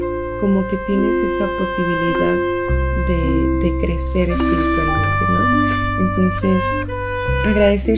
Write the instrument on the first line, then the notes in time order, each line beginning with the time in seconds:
oboe
0.00 C5
4.29 D5
6.41 C5
6.87 B4